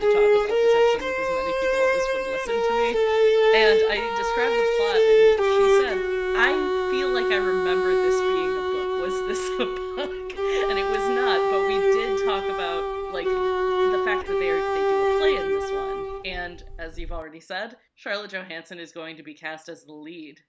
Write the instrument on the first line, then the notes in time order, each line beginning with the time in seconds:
violin
0.00 G#4
0.50 A#4
1.00 C5
2.45 A#4
2.93 A4
3.95 A#4
4.92 A4
5.37 G4
5.89 F#4
10.36 G4
13.23 F#4
14.25 G4